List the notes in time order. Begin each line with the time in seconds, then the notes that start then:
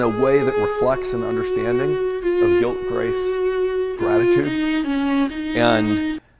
0.00 G#4
0.91 F#4
2.22 F4
2.64 F#4
3.99 F4
4.44 D#4
4.84 C#4
5.29 D#4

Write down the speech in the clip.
a way that reflects an understanding of guilt, grace, gratitude. And